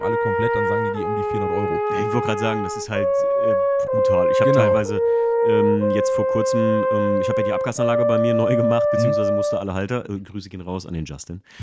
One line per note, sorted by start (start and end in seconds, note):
0.00 0.94 A#4
0.94 2.88 G#4
2.91 3.87 C#5
3.87 4.84 C5
4.85 5.79 A#4
5.79 7.73 C5
7.77 9.66 D5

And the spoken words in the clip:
alle komplett, dann sagen die die um die 400 Euro. Ich wollte gerade sagen, das ist halt äh, brutal. Ich habe genau. teilweise ähm, jetzt vor kurzem, ähm, ich habe ja die Abgasanlage bei mir neu gemacht, beziehungsweise musste alle Halter, äh, Grüße gehen raus an den Justin.